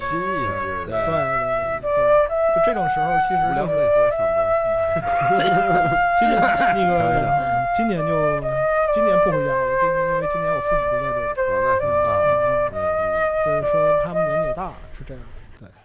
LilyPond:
\new Staff \with { instrumentName = "flute" } { \time 4/4 \tempo 4 = 132 cis''2 e''2 | d''4 e''4 fis''2 | d''4 e''2 f''4~ | f''1~ |
f''4. d''4 dis''4 d''8~ | d''8 c''2 d''4.~ | d''4 c''4 d''2 | dis''2 d''4 dis''4 | }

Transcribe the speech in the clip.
心意，其实对对对对对，就这种时候，其实就是无聊可以回来上班。今年那个今年就今年不回家了，今年因为今年我父母都在这边。啊，那挺好。啊啊啊！嗯，嗯呃，说他们年纪也大了，是这样。对，